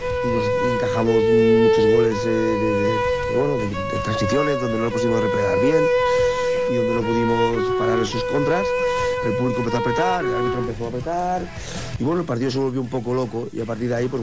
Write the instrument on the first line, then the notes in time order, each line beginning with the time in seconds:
violin
0.00 B4
1.05 A4
2.10 B4
3.72 C#5
4.90 B4
7.00 A#4
7.54 F#4
8.10 B4
9.66 A#4
10.20 F#4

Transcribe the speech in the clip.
Y nos encajamos muchos goles eh, de, bueno, de, transiciones donde no lo pusimos replegar bien y donde no pudimos parar en sus contras. El público empezó a apretar, el árbitro empezó a apretar y bueno, el partido se volvió un poco loco y a partir de ahí, pues